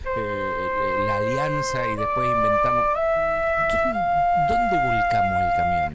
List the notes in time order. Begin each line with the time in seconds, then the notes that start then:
0.04 C5
1.96 D5
2.95 E5
3.93 F5